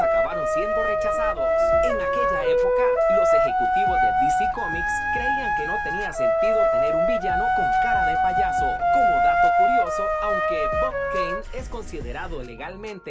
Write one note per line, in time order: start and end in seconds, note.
0.00 0.27 E5
0.29 1.35 D#5
1.35 1.88 E5
1.89 2.42 C#5
2.43 2.95 B4
2.95 3.47 E5
3.47 4.53 F#5
4.54 6.13 G#5
6.13 7.19 E5
7.19 8.79 F#5
8.79 9.84 F5
9.84 10.90 D#5
10.91 11.44 C#5